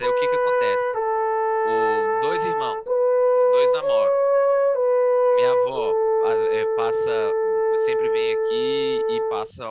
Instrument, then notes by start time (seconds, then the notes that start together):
horn
0.00 B4
0.94 A4
2.86 B4
3.81 C#5
4.74 B4
5.73 A4